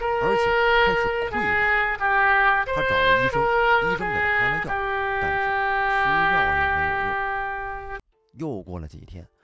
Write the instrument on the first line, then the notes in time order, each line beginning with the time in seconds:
oboe
0.00 A#4
1.31 G#4
1.99 G4
2.66 C5
3.32 A#4
3.99 G#4
4.67 G4